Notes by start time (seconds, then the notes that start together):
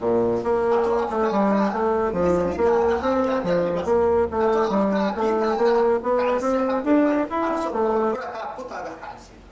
0.00 A#2
0.43 A#3
1.10 A3
1.31 G3
1.72 A3
2.12 F3
2.56 A#3
3.01 C4
3.43 F3
3.84 A#3
4.31 A3
4.69 G3
5.15 A3
5.57 A#3
6.02 B3
6.40 C4
6.84 D4
7.30 E4
7.72 A3